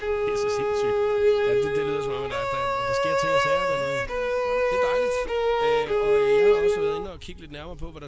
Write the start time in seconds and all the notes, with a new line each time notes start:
0.00 G#4
2.30 C#5
4.08 B4
5.28 A#4
5.87 G#4